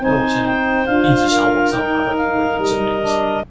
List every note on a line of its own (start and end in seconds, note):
0.00 0.86 C4
0.00 0.86 D#4
0.00 1.29 C5
0.00 0.46 G#5
0.46 0.86 G5
0.86 1.70 D4
0.86 1.73 F4
0.86 1.71 F5
1.30 3.43 A#4
1.70 2.56 D#4
1.70 3.00 D#4
1.70 2.14 G5
2.16 2.59 F5
2.58 3.43 G3
2.58 3.43 D#5
3.00 3.43 D4